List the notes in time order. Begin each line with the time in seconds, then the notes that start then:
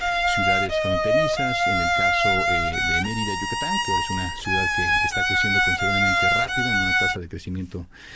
0.00 F5
0.69 D#5
1.36 F5
2.72 F#5
3.03 A#5
4.44 G#5
5.11 F#5
5.78 F5
6.48 F#5